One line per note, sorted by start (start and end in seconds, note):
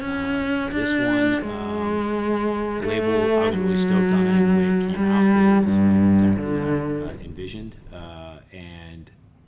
0.00 0.71 C#4
0.71 1.41 D4
1.41 2.83 G#3
2.83 3.52 A3
3.52 4.93 F#3
4.96 5.65 G3
5.65 6.36 G2
6.37 7.07 D3